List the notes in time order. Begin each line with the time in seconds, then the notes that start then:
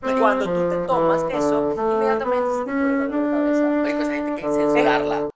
0.02 C4
0.44 F3
0.89 E3
1.31 D3
1.76 A3
2.23 B3
2.65 C#4
3.09 D4
4.40 D3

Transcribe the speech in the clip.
Y cuando tú te tomas eso, inmediatamente se te cura el dolor de cabeza. Marico, esa gente hay que censurarla.